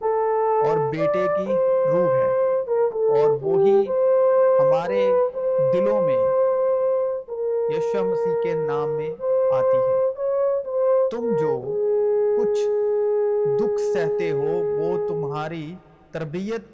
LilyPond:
\new Staff \with { instrumentName = "horn" } { \time 4/4 \tempo 4 = 124 a'2 d''4 c''4~ | c''4. ais'8 a'4 g'4 | c''2 b'4 c''4~ | c''2. ais'4~ |
ais'2. c''4~ | c''4 cis''4 c''4 ais'4 | gis'1~ | gis'1 | }